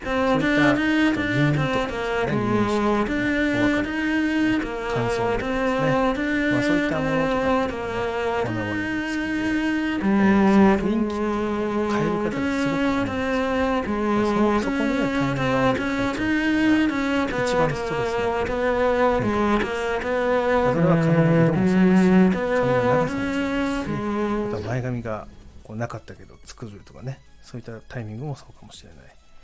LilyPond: \new Staff \with { instrumentName = "cello" } { \time 4/4 \tempo 4 = 78 c'8 d'8 dis'8 d'8 c'8 ais8 gis4 | d'4 dis'4 ais4 c'4 | d'4 c'4 ais4 dis'4~ | dis'4 g4 gis2 |
cis'4 c'4 gis4 cis'4 | c'8 cis'8 dis'4 cis'8 b8 ais4 | b4 gis8 ais8 b4 e4 | fis4 b4 cis'4 gis4 | }